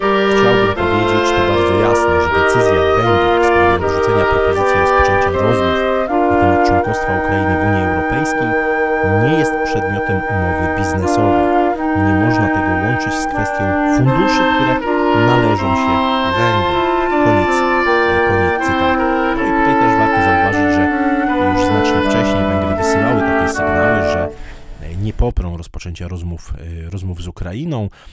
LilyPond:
<<
  \new Staff \with { instrumentName = "flute" } { \time 4/4 \tempo 4 = 79 d''4 f''4 d''4 dis''4 | f''4 dis''4 g''4 dis''4 | f''4 g''2.~ | g''2~ g''8 f''4 g''8~ |
g''2~ g''8 a''4 ais''8~ | ais''4. a''2 g''8~ | g''4. a''4 g''8 fis''4~ | fis''4 e''2 d''4 | }
  \new Staff \with { instrumentName = "oboe" } { \time 4/4 ais'4 c''4. ais'4 dis''8~ | dis''8 d''8 ais'4 d''4 c''4 | ais'1~ | ais'1~ |
ais'2~ ais'8 c''4 ais'8~ | ais'8 c''2 d''4.~ | d''8 c''8 ais'8 a'2~ a'8 | b'2 a'8 g'8 fis'4 | }
  \new Staff \with { instrumentName = "clarinet" } { \time 4/4 g'4 f'2 g'4 | f'4 g'2. | f'4 dis'2.~ | dis'2~ dis'8 f'4 dis'8~ |
dis'4. d'4 dis'4 f'8~ | f'8 c'4 f'2~ f'8~ | f'8 e'2~ e'8 d'4~ | d'2 cis'4 a4 | }
  \new Staff \with { instrumentName = "bassoon" } { \time 4/4 g4 a4 ais4 dis4 | ais4 dis4 b4 c'4 | d'4 dis'2 dis4~ | dis4. dis'4 d'4 dis'8~ |
dis'4. d'4 c'4 d'8~ | d'8 e'4 f'8 e'8 d'8 c'8 ais8~ | ais8 c'4 cis'4. d'8 cis'8 | b8 a8 g4 a4 d4 | }
>>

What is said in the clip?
Chciałbym powiedzieć to bardzo jasno, że decyzja Węgier w sprawie odrzucenia propozycji rozpoczęcia rozmów na temat członkostwa Ukrainy w Unii Europejskiej nie jest przedmiotem umowy biznesowej. Nie można tego łączyć z kwestią funduszy, które należą się Węgrom. Koniec, e, koniec cytatu. No i tutaj też warto zauważyć, że już znacznie wcześniej Węgry wysyłały takie sygnały, że nie poprą rozpoczęcia rozmów, e, rozmów z Ukrainą.